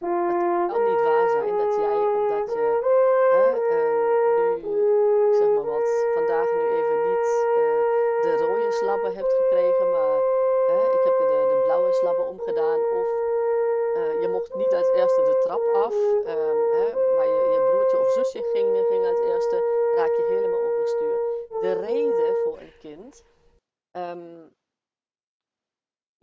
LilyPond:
\new Staff \with { instrumentName = "horn" } { \time 4/4 \tempo 4 = 85 f'4 ais'4 gis'4. ais'8 | c''4 ais'4. gis'4. | ais'1~ | ais'4 c''2.~ |
c''4. ais'2~ ais'8~ | ais'8 c''4. ais'8 gis'8 ais'4 | c''2 ais'2~ | ais'2~ ais'8 a'8 ais'4 | }